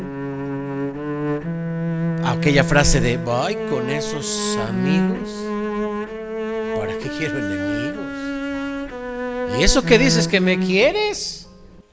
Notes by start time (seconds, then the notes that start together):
0.00 C#3
0.94 D3
1.43 E3
3.28 A3
4.20 G#3
4.67 F#3
5.17 G#3
6.07 A3
7.04 D4
7.94 C#4
8.90 B3
9.82 E3
10.31 F#3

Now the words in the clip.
Aquella frase de, voy con esos amigos, ¿para qué quiero enemigos? ¿Y eso que dices que me quieres?